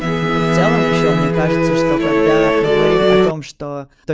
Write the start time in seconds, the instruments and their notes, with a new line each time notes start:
0.00 cello E3, viola B3, violin G#4 E5
1.34 viola E4, violin B4
1.97 cello A3, violin A4 C#5
2.64 cello G#3, viola F#4, violin D5
2.98 cello F#3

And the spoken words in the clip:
Ну и в целом еще мне кажется, что когда мы говорим о том, что, то